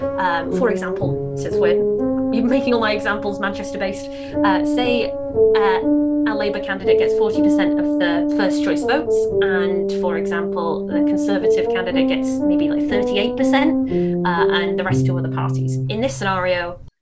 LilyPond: \new Staff \with { instrumentName = "tuba" } { \time 4/4 \tempo 4 = 121 cis'4 fis4 cis4 gis4 | c'4 cis'2.~ | cis'8. d'4 cis'4 a4 d'16~ | d'8. cis'4 a4 d'4~ d'16~ |
d'4.~ d'16 ais8 a8 g4~ g16~ | g2 d'4 a8 ais8 | c'4 d'4 b4 c'4 | f4 g4 c2 | }